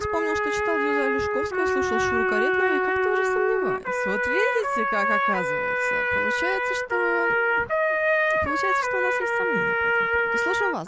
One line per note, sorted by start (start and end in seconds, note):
0.00 1.51 G#4
1.51 3.82 F#4
3.85 4.62 B4
4.62 5.34 C#5
5.34 6.87 B4
6.90 7.66 A#4
7.69 8.45 D#5
8.45 8.82 C#5
8.82 9.20 B4
9.20 10.74 A#4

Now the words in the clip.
вспомнил, что читал Юза Олешковского, слушал Шуру Каретного и как-то уже сомневаюсь. Вот видите, как оказывается. Получается, что... Получается, что у нас есть сомнения по этому поводу. Слушаем вас.